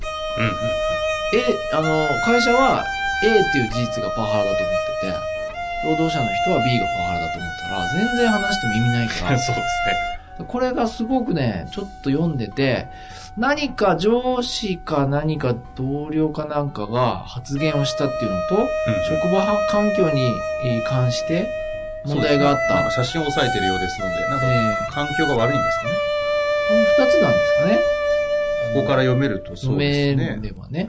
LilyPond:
\new Staff \with { instrumentName = "violin" } { \time 4/4 \tempo 4 = 65 dis''2 f''4 g''4 | dis''2 f''2 | fis''2 f''4 fis''4~ | fis''1~ |
fis''2. dis''4~ | dis''1 | e''4 fis''4 e''4 fis''8 e''8 | d''1 | }